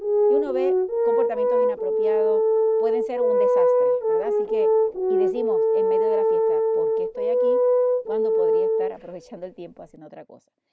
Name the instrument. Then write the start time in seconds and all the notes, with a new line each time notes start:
horn
0.00 G#4
0.46 F#4
0.88 A#4
1.31 B4
1.77 A4
3.11 B4
4.01 A4
4.22 G#4
4.47 A4
4.94 F#4
5.33 A4
7.14 B4
8.05 A4